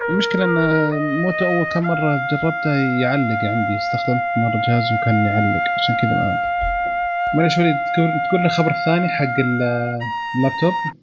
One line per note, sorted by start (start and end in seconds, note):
0.00 0.90 A#4
0.90 1.81 D#5
1.82 10.00 F5
10.00 10.90 A#5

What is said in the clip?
المشكلة إن موتو أول كم مرة جربته يعلق عندي استخدمت مرة جهاز وكان يعلق عشان كذا ما معليش وليد تقول تقول لي الخبر الثاني حق ال- لابتوب؟